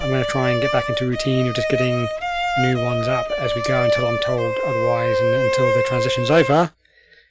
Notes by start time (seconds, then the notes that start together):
0.00 D5
1.12 D#5
2.20 F5
2.74 D#5
3.28 D5
4.37 C5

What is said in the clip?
I'm going to try and get back into routine of just getting new ones up as we go until I'm told otherwise and until the transition's over.